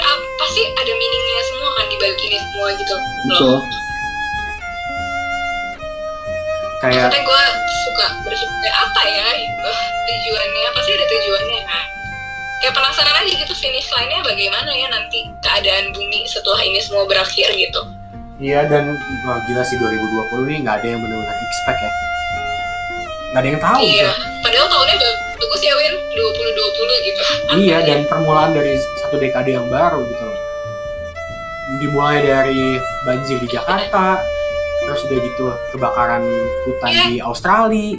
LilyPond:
\new Staff \with { instrumentName = "violin" } { \time 4/4 \tempo 4 = 52 c''2 g''4 gis''4 | f''4 dis''4 f''4 g''4 | f''4 d''4 g''2 | f''1 |
g''2 f''2 | dis''4 f''4 d''2~ | d''2. e''4~ | e''4 d''2 c''4 | }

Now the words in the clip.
apa pasti ada meaningnya semua kan di balik ini semua gitu betul. Loh. kayak Maksudnya gue suka berpikir "Eh, apa ya gitu tujuannya? Pasti ada tujuannya kan? Kayak penasaran aja gitu finish line-nya bagaimana ya nanti keadaan bumi setelah ini semua berakhir gitu iya dan wah gila sih 2020 nih nggak ada yang benar-benar expect ya nggak ada yang tahu iya gitu. padahal tahunnya bagus ya Win 2020 gitu iya Apa dan ya? permulaan dari satu dekade yang baru gitu loh dimulai dari banjir di Jakarta terus udah gitu kebakaran hutan Iya. di Australia